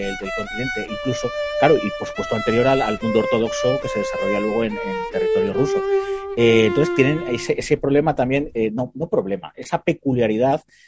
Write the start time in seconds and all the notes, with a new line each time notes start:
0.00 F#5
0.25 E5
0.45 F#5
0.88 D5
2.15 E5
3.00 C5
3.46 D5
3.81 C5
4.69 A#4
5.12 A4
5.52 G4
6.36 F4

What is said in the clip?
continente, incluso, claro, y por supuesto anterior al, mundo ortodoxo que se desarrolla luego en, territorio ruso. Eh, entonces tienen ese, problema también, eh, no, no problema, esa peculiaridad